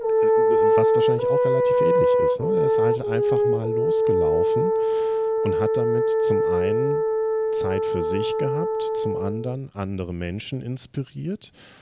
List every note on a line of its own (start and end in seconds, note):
0.00 1.18 A4
1.18 2.38 B4
2.39 2.99 A4
2.99 3.59 G#4
3.61 9.59 A4